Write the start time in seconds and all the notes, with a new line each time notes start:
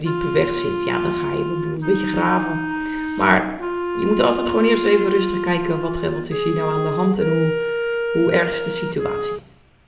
0.03 F4
1.79 D#4
3.58 F4
6.28 G#4
7.16 A#4
8.96 G#4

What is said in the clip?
diepe weg zit, ja, dan ga je bijvoorbeeld een beetje graven. Maar je moet altijd gewoon eerst even rustig kijken, wat, wat is hier nou aan de hand en hoe, hoe erg is de situatie.